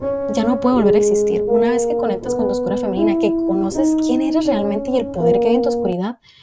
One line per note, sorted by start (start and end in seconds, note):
0.00 0.74 C#4
0.76 1.47 G#3
1.47 2.21 A#3
2.24 2.96 B3
2.96 3.70 E4
3.74 4.44 D#4
4.44 5.19 C#4
5.19 5.93 A#3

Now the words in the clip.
ya no puede volver a existir. Una vez que conectas con tu oscura femenina, que conoces quién eres realmente y el poder que hay en tu oscuridad,